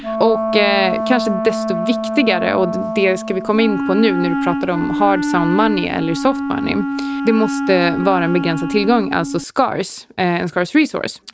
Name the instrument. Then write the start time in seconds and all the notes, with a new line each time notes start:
clarinet
0.00 A3
3.52 C#4
4.69 D4
5.88 C#4